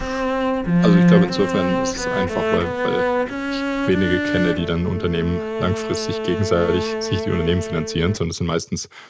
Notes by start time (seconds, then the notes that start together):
0.00 C4
0.66 F3
1.29 C4
1.97 B3
2.28 A3
2.62 B3
3.29 C#4
3.92 D4
4.57 A3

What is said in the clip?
Also ich glaube, insofern ist es einfach, weil, weil wenige kenne, die dann Unternehmen langfristig gegenseitig sich die Unternehmen finanzieren, sondern es sind meistens